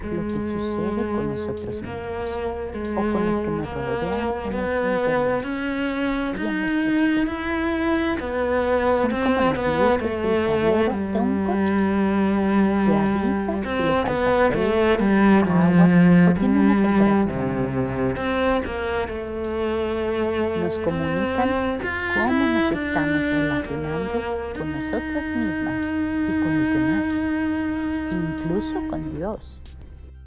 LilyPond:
\new Staff \with { instrumentName = "cello" } { \time 4/4 \tempo 4 = 66 gis2 ais4 gis4 | ais4 b4 cis'4 dis'4 | e'4 b4 c'8 b8 a4 | g2. c'8 b8 |
a8 g8 f4 g4 c4 | c'8 ais8 a2 c'4 | f'8 e'8 d'4 ais4 dis'4~ | dis'1 | }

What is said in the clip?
lo que sucede con nosotros mismos o con los que nos rodean en nuestro interior y en nuestro exterior son como las luces del tablero de un coche. Te avisa si le falta aceite, agua o tiene una temperatura muy elevada. Nos comunican cómo nos estamos relacionando con nosotras mismas y con los demás, incluso con Dios.